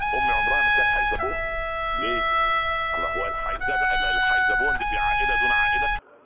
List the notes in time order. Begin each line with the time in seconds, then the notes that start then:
0.00 G#5
1.18 E5
3.59 F#5
4.79 G#5